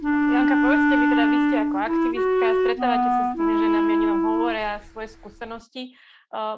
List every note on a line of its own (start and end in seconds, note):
0.00 1.84 D4
1.84 2.13 E4
2.13 2.74 F#4
2.74 3.35 B3
3.35 4.57 E4